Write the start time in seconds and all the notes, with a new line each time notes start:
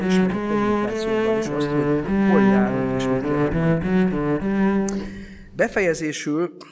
0.00 F#3
0.32 G#3
0.88 A3
1.45 D3
2.07 G3
2.65 C3
3.22 D3
3.52 E3
3.83 F#3
4.11 D3
4.40 G3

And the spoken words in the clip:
is, meg a kommunikációnkban is azt, hogy hol járunk és mit kell, hogy mondjunk. Befejezésül